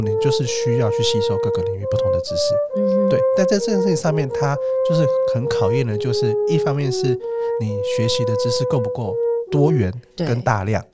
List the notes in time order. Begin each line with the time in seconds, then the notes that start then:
0.00 A4
0.44 A#4
1.81 C5
2.27 D5
2.69 C5
3.57 A#4
4.06 G#4
4.28 A#4
4.52 C5
5.41 A#4
5.87 G#4
6.79 F#4
7.20 A#4
7.65 B4
9.03 A#4
9.47 F#4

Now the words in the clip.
你就是需要去吸收各个领域不同的知识。嗯，对。但在这件事情上面，它就是很考验的，就是一方面是你学习的知识够不够多元跟大量。